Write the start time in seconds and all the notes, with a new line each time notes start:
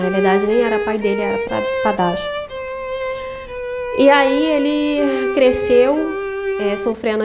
0.00 G4
0.48 G#4
1.00 A#4
1.47 C5
1.97 D5
2.48 C5
3.47 B4
4.96 G4
5.43 G#4
5.94 G4